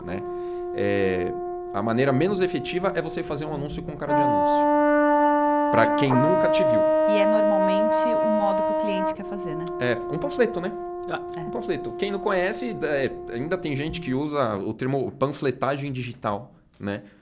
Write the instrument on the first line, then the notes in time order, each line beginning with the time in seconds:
trombone
0.00 F4
4.06 D4
6.12 D#4
9.15 F4